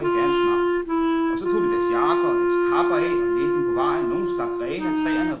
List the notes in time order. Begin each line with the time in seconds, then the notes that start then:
0.00 F4
0.85 E4
1.41 F4
4.77 D#4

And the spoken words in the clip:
i Herrens navn. Og så tog de deres jakker og deres kapper af og lagde dem på vejen. Nogle skar grene af træerne